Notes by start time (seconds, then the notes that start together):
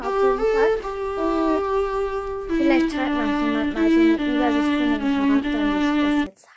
0.03 G4
0.38 A4
0.82 G4
2.49 E4
2.91 D4
3.76 E4
4.17 D4
4.99 C#4
5.43 D4